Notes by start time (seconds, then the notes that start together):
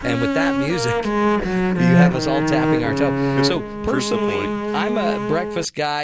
0.02 C#4
0.69 A#3
1.04 G#3
1.44 F#3
1.76 F3
2.11 D#3
2.83 C#3
3.52 G#3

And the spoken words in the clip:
and with that music, you have us all tapping our toe. It so personally. I'm a breakfast guy.